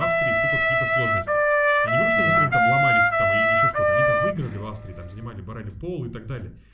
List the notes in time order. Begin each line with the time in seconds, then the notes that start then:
0.00 E5
1.27 D5
1.86 E5
2.51 F5
3.11 E5
3.74 D5